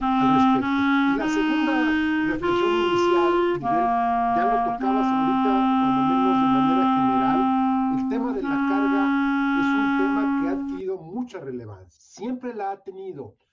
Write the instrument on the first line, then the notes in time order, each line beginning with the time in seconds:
clarinet
0.01 C4
0.60 C#4
1.18 D#4
2.39 F4
3.60 A#3
4.78 C4
8.40 C#4